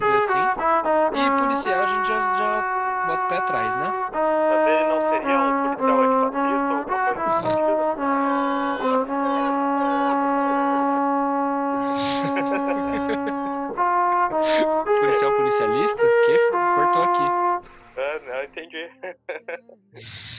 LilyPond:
\new Staff \with { instrumentName = "trombone" } { \time 4/4 \tempo 4 = 109 gis'8 fis'8 e'8 dis'8 cis'4 fis'4~ | fis'2.~ fis'8 dis'8~ | dis'4. cis'4 c'4 cis'8~ | cis'8 fis'8 e'8 dis'4 cis'4. |
c'8 cis'2.~ cis'8~ | cis'1~ | cis'4 f'4 dis'4 gis'4~ | gis'4 ais'4 f'2 | }